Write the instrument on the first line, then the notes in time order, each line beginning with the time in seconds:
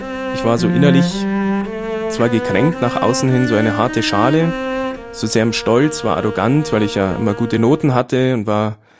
cello
0.00 C4
0.57 F3
1.10 G3
1.65 A3
2.21 B3
2.72 C4
3.28 D4
3.86 D#4
4.39 C4
4.95 A#3